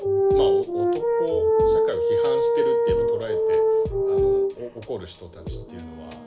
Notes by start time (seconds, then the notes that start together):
0.00 G4
0.67 F4
0.99 A#4
1.29 A4
1.92 A#4
3.25 A4
3.90 G4